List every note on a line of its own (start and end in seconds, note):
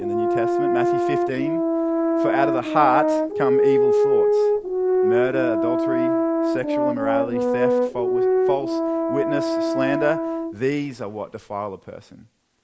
0.00 1.32 F4
1.33 2.63 E4
2.63 3.28 D#4
3.29 4.61 G#4
4.63 5.29 F#4
5.29 6.61 E4
6.62 6.94 D4
6.94 7.25 C#4
7.25 7.91 B3
7.94 8.58 F#4
8.58 10.56 E4